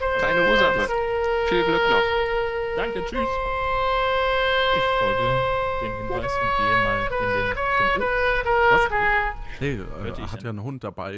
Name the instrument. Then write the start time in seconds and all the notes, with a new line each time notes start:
oboe
0.00 C5
0.88 A#4
3.14 C5
6.21 C#5
7.10 B4
7.55 C#5
7.99 B4
8.45 A#4
8.90 G#4